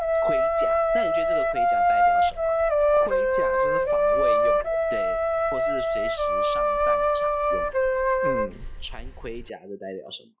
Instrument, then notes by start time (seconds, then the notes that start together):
flute
0.00 E5
1.53 F5
2.36 E5
2.69 D5
3.09 C5
3.86 D5
4.63 E5
6.17 D5
7.73 C5